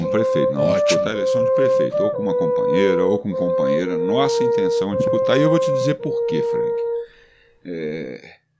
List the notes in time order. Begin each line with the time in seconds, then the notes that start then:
0.00 C5
0.55 D5
1.11 C5
1.91 D5
2.14 B4
3.30 C5
3.83 A#4
4.89 C5
5.99 A#4